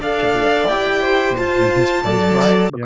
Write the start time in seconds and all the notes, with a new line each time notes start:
0.00 D4 A4 D5 F5
0.67 E4 G4 G5
1.01 C5
1.35 F4 A5
2.03 F#3 A4 D5